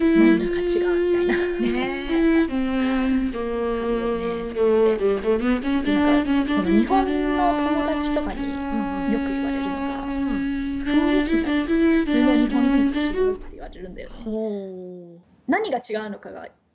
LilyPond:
\new Staff \with { instrumentName = "viola" } { \time 4/4 \tempo 4 = 144 e'4 f'2.~ | f'4 e'4 c'2 | ais2. a4 | g8 a8 b8 cis'8 d'4 cis'8 d'8 |
e'8 cis'8 d'2. | cis'1~ | cis'2 d'4 e'8 d'8 | e'4 d'4 cis'4 d'8 fis'8 | }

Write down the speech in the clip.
うん。なんだか違うみたいな。うんねかるよねと思って。あとなんかその日本の友達とかにうんうん。よく言われるのがうん。雰囲気が普通の日本人と違うって言われるんだよね。ほ何が違うのかが